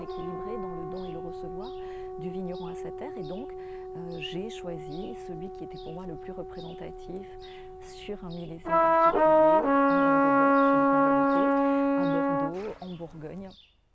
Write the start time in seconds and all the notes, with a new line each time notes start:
0.00 F#4
8.65 E4
9.15 D#4
9.63 C#4